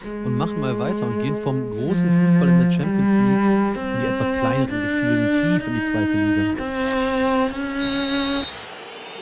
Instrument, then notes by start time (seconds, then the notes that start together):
cello
0.03 G#3
1.88 F3
2.83 G3
3.75 C4
4.69 D4
5.60 D#4
6.59 C4
7.50 C#4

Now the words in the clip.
und machen mal weiter und gehen vom großen Fußball in der Champions League in die etwas kleineren Gefilden tief in die zweite Liga.